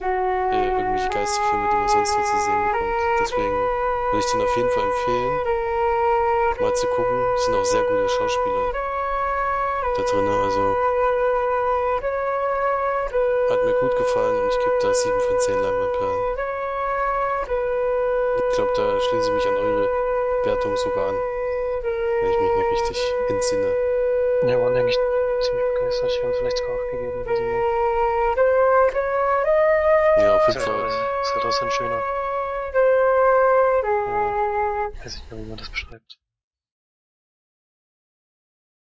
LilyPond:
\new Staff \with { instrumentName = "flute" } { \time 4/4 \tempo 4 = 55 fis'4 gis'4. ais'8 b'4~ | b'4 ais'4 b'2 | cis''4 b'2 cis''4 | b'2. cis''4 |
b'1 | ais'4 b'2.~ | b'4 ais'4 c''8 cis''8 dis''4 | cis''2 c''4 gis'4 | }